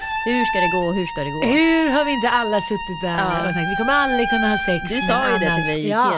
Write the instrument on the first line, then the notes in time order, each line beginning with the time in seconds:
violin
0.00 A5
0.81 A#5
3.29 G5
4.92 G#5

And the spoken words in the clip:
Hur ska det gå? Hur ska det gå? Hur har vi inte alla suttit där Ja. och sagt vi kommer aldrig kunna ha sex Du med sa en ju det annan. till mig i Ja.